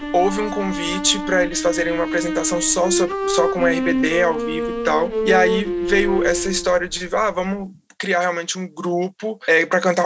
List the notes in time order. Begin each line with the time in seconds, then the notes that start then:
0.00 D4
1.50 D#4
2.82 F4
3.08 G4
3.56 C4
4.09 A#3
5.11 A3
5.64 F3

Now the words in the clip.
houve um convite para eles fazerem uma apresentação só, sobre, só com RBD ao vivo e tal. E aí veio essa história de, ah, vamos criar realmente um grupo é, para cantar